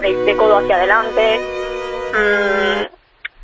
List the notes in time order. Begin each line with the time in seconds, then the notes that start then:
0.00 B2 D#4 F#4 B4
0.72 B3 F#4 B4 D#5
1.42 A#3
2.13 G#3 G#4 F5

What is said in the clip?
de, de codo hacia adelante, mm,